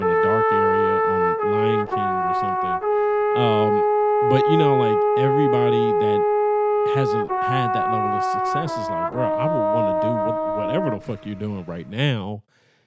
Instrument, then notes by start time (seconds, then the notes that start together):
trombone
0.00 A4
1.38 G#4
1.90 F#4
2.81 G#4
7.28 F#4
8.65 E4
9.12 D#4